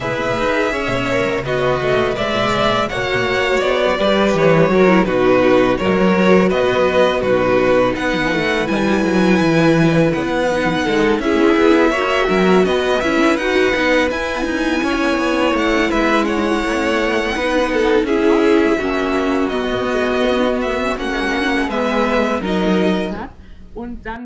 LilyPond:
<<
  \new Staff \with { instrumentName = "violin" } { \time 4/4 \tempo 4 = 83 e''2 dis''4 e''4 | fis''4 d''4 cis''4 b'4 | cis''4 dis''4 b'4 fis''4 | gis''2 fis''4. e''8~ |
e''4. dis''8 e''8 fis''4 gis''8~ | gis''4. fis''8 e''8 fis''4.~ | fis''4 e''2 dis''4~ | dis''8 e''8 fis''4 e''4 dis''4 | }
  \new Staff \with { instrumentName = "violin" } { \time 4/4 b'4 cis''4 fis'4 d''4 | cis''4. b'4 ais'8 fis'4 | ais'4 b'4 fis'4 b'4~ | b'2. a'8 gis'8~ |
gis'8 cis''8 ais'8 b'2~ b'8~ | b'8 cis''4. b'8 cis''4. | b'8 a'8 gis'4 fis'2~ | fis'2 b'4 ais'4 | }
  \new Staff \with { instrumentName = "viola" } { \time 4/4 gis'4. ais'8 b'2 | fis'4. g'4 fis'16 e'16 dis'4 | fis'2 dis'2 | e'2~ e'8 dis'4 e'8~ |
e'8 fis'4. e'8 fis'8 dis'8 e'8~ | e'1 | dis'4 e'4 cis'4 b4~ | b4 cis'4 b4 dis'4 | }
  \new Staff \with { instrumentName = "cello" } { \time 4/4 e'8 dis'8 cis'4 b8 a8 gis4 | ais4 b8 g8 e8 fis8 b,4 | fis4 b4 b,4 b8 a8 | g8 fis8 e4 b4 gis8 cis'8 |
b8 ais8 fis8 b8 cis'8 dis'8 b8 e'8 | dis'8 cis'8 b8 a8 gis4 a4 | b4 cis'4 ais4 b4~ | b4 ais4 gis4 fis4 | }
>>